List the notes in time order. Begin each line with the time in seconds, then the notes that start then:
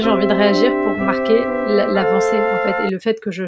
0.00 C4 G4 E5
0.49 D4
0.97 C4 G4 C5
1.46 B3
1.93 A3 A4 F5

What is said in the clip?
j'ai envie de réagir pour marquer la- l'avancée en fait et le fait que je,